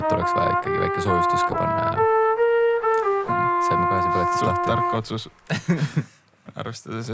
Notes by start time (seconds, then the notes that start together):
0.00 D#4
0.20 F4
0.64 G4
1.07 F4
1.53 E4
1.96 A4
2.37 A#4
2.82 A4
3.02 G4
3.27 F4